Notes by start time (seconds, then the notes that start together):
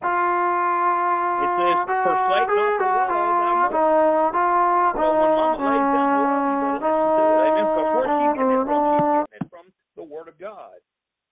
0.03 F4
1.87 F#4
2.48 G#4
2.79 F#4
3.08 F4
3.71 D#4
4.33 F4
4.97 D#4
5.57 C#4
6.80 D#4
8.05 D4
8.35 C4
8.66 D4